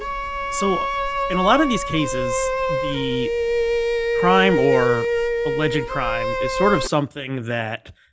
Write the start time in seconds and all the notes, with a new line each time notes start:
0.00 C#5
1.97 C5
2.93 A#4
5.88 C5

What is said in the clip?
So, in a lot of these cases, the crime or alleged crime is sort of something that